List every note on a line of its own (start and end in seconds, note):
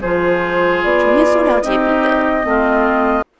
0.00 0.83 F3
0.00 1.63 F4
0.00 1.62 G#4
0.00 0.82 C5
0.83 1.64 B3
0.83 1.61 D5
1.61 2.44 C4
1.61 2.42 D#4
1.61 2.45 G4
1.61 3.22 D#5
2.42 3.22 A3
2.42 3.22 C4
2.48 3.22 F4